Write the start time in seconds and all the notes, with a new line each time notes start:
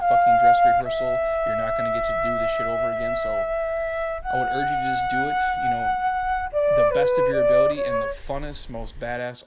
0.00 F5
0.83 E5
4.22 F#5
6.52 D5
6.91 B4
7.32 D5
7.75 C#5